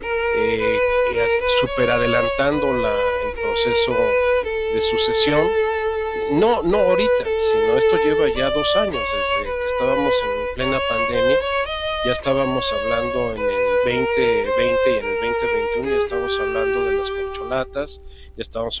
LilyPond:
\new Staff \with { instrumentName = "violin" } { \time 4/4 \tempo 4 = 108 ais'4 b'4 ais'8 b'8 cis''4~ | cis''8 b'4. ais'4 b'4 | a'1 | b'4 a'2 d''4 |
cis''4 b'2 cis''4 | c''8 cis''8 dis''4 cis''2 | b'4 ais'4 c''4 ais'4~ | ais'8 gis'8 g'2. | }